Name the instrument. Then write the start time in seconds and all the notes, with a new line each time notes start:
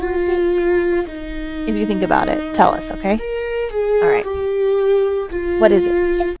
viola
0.00 F4
1.06 D#4
3.18 A#4
3.70 G#4
4.23 G4
5.30 F4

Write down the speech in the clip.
was it called? If you think about it, tell us, okay? All right. What is it? It's